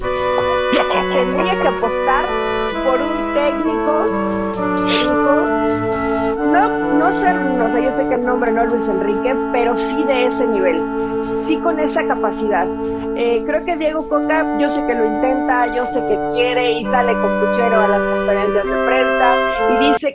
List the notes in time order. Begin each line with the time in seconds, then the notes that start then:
0.00 B3 F#4 B4 D5
0.92 F#3 C#5
1.35 A#4
1.79 B3 B4 D5
2.26 A3
2.71 G#3 E4 E5
3.62 A3 A4 C#5
4.09 G3
4.55 F#3 D4 D5
5.00 D3
5.42 A3 E5
5.89 C#4
6.35 D3 D4 F#5
6.79 E3
7.25 F#3
7.73 D3
8.17 A3 C#4 E5
14.09 D4 F#5
15.91 D3
16.80 G3 B4 D5
17.72 G4
18.61 C4 C5 E5
19.54 A3 A4 F5